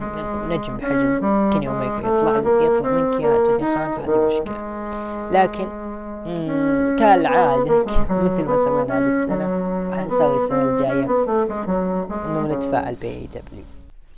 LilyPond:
\new Staff \with { instrumentName = "bassoon" } { \time 4/4 \tempo 4 = 149 gis2 cis'4 g4 | gis4 a4 ais4 c'4 | ais4 dis'4 dis4 gis4~ | gis1 |
cis'2 b4 ais8 gis8 | fis4 b4 cis'4 fis4~ | fis4 b4 c'4 cis'8 b8 | a8 gis8 fis4 gis4 cis4 | }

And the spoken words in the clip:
لأنه نجم بحجم كيني اوميجا يطلع يطلع منك يا توني خان فهذه مشكلة. لكن كالعادة مثل ما سوينا هذه السنة راح نسوي السنة الجاية إنه نتفاعل ب AEW